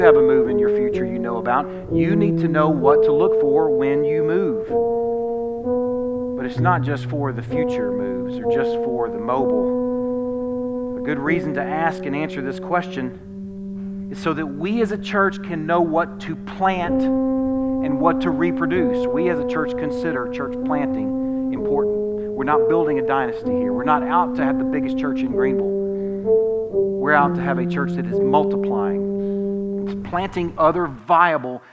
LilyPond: \new Staff \with { instrumentName = "tuba" } { \time 4/4 \tempo 4 = 64 a8 gis8 fis4 e4 a4~ | a4 ais4 b4 b,4 | b4 ais4 b2 | fis2 g2~ |
g2 c'2 | b2 c'4 gis4 | a4 b4 c'4 g4 | a8 g8 f4 g2 | }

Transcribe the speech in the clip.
have a move in your future you know about. You need to know what to look for when you move. But it's not just for the future moves or just for the mobile. A good reason to ask and answer this question is so that we as a church can know what to plant and what to reproduce. We as a church consider church planting important. We're not building a dynasty here. We're not out to have the biggest church in Greenville. We're out to have a church that is multiplying. It's planting other viable,